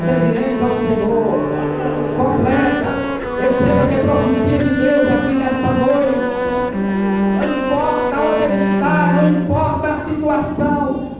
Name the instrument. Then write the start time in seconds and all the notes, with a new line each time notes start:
cello
0.00 E3
0.38 A3
1.09 D3
2.49 D4
2.84 C#4
3.23 B3
3.89 A3
4.62 D4
5.32 C4
6.03 B3
6.72 G3
7.44 C4
7.80 B3
8.14 A3
8.49 G3
8.83 F3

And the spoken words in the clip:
serviremos ao Senhor. Completa. Receba que a profecia de Deus aqui nesta noite. Não importa onde ele está, não importa a situação,